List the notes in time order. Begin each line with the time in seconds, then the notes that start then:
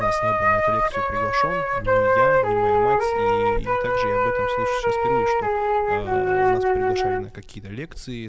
0.00 D#5
0.92 C#5
1.85 C5
2.43 G#4
2.99 A#4
3.64 B4
4.82 A#4
5.41 G#4
6.04 F#4